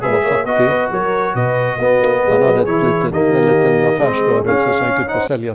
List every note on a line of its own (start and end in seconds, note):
0.00 0.23 G#3
0.00 0.44 G#4
0.00 0.23 B4
0.00 0.45 E5
0.23 0.44 A#3
0.23 0.45 C#5
0.44 0.88 B3
0.44 1.79 F#4
0.44 0.89 D#5
0.44 0.69 D#5
0.69 0.91 B4
0.90 1.34 F#3
0.90 1.33 A#4
0.90 1.35 C#5
1.33 1.77 B2
1.33 1.76 B4
1.33 2.65 D#5
1.76 1.99 B3
1.76 2.67 B3
1.76 2.20 F#4
2.01 2.23 A#3
2.23 2.45 G#3
2.23 3.09 G#4
2.45 2.66 F#3
2.65 3.10 E3
2.65 3.11 E4
2.65 3.09 C#5
3.09 3.99 D#3
3.09 4.01 A#3
3.09 3.98 G4
3.09 4.45 D#5
3.99 4.43 G#3
3.99 4.44 C4
3.99 4.86 G#4
4.44 5.07 C#4
4.44 5.28 C#4
4.44 5.08 F5
4.86 5.08 C#5
5.07 5.28 D#4
5.07 5.28 C5
5.07 5.28 F#5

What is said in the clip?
han var fattig. Han hade ett litet, en liten affärsrörelse som gick ut på att sälja